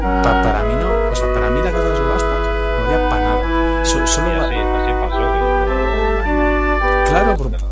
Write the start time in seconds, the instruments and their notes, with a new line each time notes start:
0.00 bassoon F#3, clarinet C#4, oboe A#4, flute F#5
0.55 bassoon G#3, clarinet G#4, oboe B4, flute E5
0.86 bassoon A#3
1.10 bassoon B3, flute D#5
1.17 clarinet F#4
1.68 bassoon E3, clarinet G#4, flute E5
2.83 bassoon B3, clarinet D#4, flute F#5
3.40 bassoon E3, clarinet E4, flute G#5
3.94 bassoon E4
4.50 bassoon D#4, clarinet F#4, flute F#5
5.08 bassoon E4, clarinet G4, flute G5
5.38 bassoon B3
5.65 bassoon C4, oboe E5, flute A5
5.90 bassoon A3
6.24 bassoon D4, clarinet F#4, oboe D5
6.79 bassoon B3, clarinet G4, flute G5